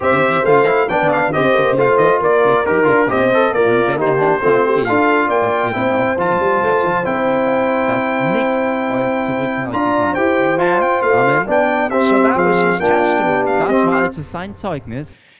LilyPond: <<
  \new Staff \with { instrumentName = "trumpet" } { \time 4/4 \tempo 4 = 136 e''4 f''4 g''8 f''8 dis''4 | f''8 dis''8 d''4 ais'4 dis''4 | d''4 c''2 f''4 | g''2 a''2 |
g''1~ | g''2 ais''4 g''4 | a''8 g''8 f''4 g''4 e''4 | f''4 g''4. f''8 dis''8 f''8 | }
  \new Staff \with { instrumentName = "horn" } { \time 4/4 c''2 d''4 c''4~ | c''4 ais'2 c''4 | f'4 g'4 f'8 g'8 a'4 | d''4 c''2.~ |
c''1~ | c''2 d''4 c''4~ | c''2 d''4 g'4 | gis'4 f'4 g'2 | }
  \new Staff \with { instrumentName = "trombone" } { \time 4/4 g'4 f'8 e'8 d'4 g'4 | f'2 g'8 f'8 g'8 a'8 | ais'4 dis'8 d'8 c'4 f'4~ | f'4 e'4 f'2 |
e'1~ | e'2 f'4 g'4 | f'2 d'4 c'4~ | c'4 d'2 c'4 | }
  \new Staff \with { instrumentName = "tuba" } { \time 4/4 c'4 a4 b4 c'8 ais8 | a4 ais4 dis'8 d'8 c'4 | ais2 a4 d'4 | ais4 c'4 f8 g8 a8 f8 |
c'1~ | c'2 d'4 e'4 | f'4 a4 b4 c'4 | f4 ais4 b4 c'4 | }
>>